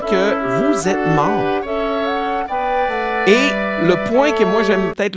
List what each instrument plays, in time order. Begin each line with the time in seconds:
0.00 bassoon C#4, oboe E4, clarinet A4, flute E5
0.41 clarinet G4
0.82 bassoon D4, clarinet F#4, oboe A4, flute F#5
1.21 clarinet G4, oboe B4
1.61 bassoon C#4, clarinet A4, oboe C#5, flute E5
2.06 flute F#5
2.47 bassoon B3, clarinet B4, oboe D5, flute G5
2.87 bassoon A3, flute F#5
3.29 bassoon G3, flute E5
4.12 bassoon A3, clarinet A4, oboe C#5
4.52 clarinet G4